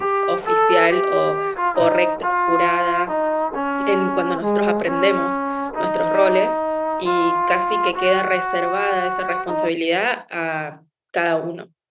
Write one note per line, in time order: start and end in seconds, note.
0.00 0.42 G4
0.45 0.89 A4
0.90 1.56 G4
1.56 1.75 F4
1.75 2.19 D#4
2.23 3.08 F4
3.08 3.52 D#4
3.54 4.40 C#4
4.40 4.84 G#3
4.85 5.73 C#4
5.74 7.05 D#4
7.05 7.93 F4
7.94 9.48 F#4
9.48 9.69 D#4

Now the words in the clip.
oficial o correcta, curada, en cuando nosotros aprendemos nuestros roles y casi que queda reservada esa responsabilidad a cada uno,